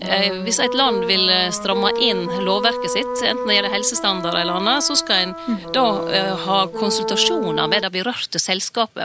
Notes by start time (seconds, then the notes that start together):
0.00 F#3
0.55 B3
0.83 A#3
1.11 G#3
1.68 A#3
2.22 B3
3.92 E4
5.60 E3
6.71 A3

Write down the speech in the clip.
hvis et land vil stramme inn lovverket sitt, enten det gjelder helsestandard eller annet, så skal en da eh, ha konsultasjoner med det berørte selskapet.